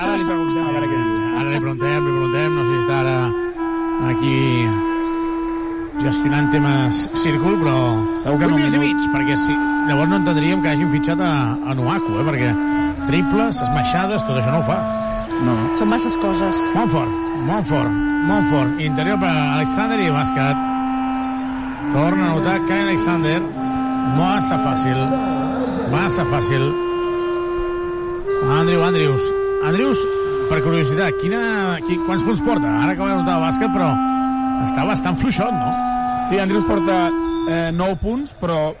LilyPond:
\new Staff \with { instrumentName = "clarinet" } { \time 4/4 \tempo 4 = 51 e'4. f'4. e'4~ | e'4 d'4 e'4 d'4~ | d'2 e'8 d'8 cis'8 b8 | a4 e'2 d'4 |
c'2~ c'8 d'8 e'4 | c'2 f'2 | g'2. e'8 d'8 | c'2 b4 e'4 | }